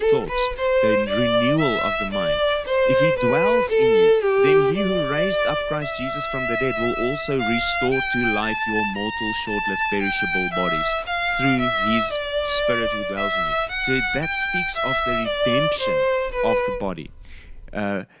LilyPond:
\new Staff \with { instrumentName = "violin" } { \time 4/4 \tempo 4 = 114 a'8 b'8 c''4 d''4 e''4 | d''4 c''4 b'4 a'4 | g'4 d''2 e''4~ | e''2 f''4 g''4 |
a''4 ais''4 a''4 g''4 | e''4 f''4 e''4 d''4~ | d''4 e''4 fis''4 g''4 | e''4 d''4 c''4 b'4 | }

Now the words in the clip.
thoughts. The renewal of the mind. If he dwells in you, then he who raised up Christ Jesus from the dead will also restore to life your mortal, short lived, perishable bodies through his spirit who dwells in you. So that speaks of the redemption of the body. Uh,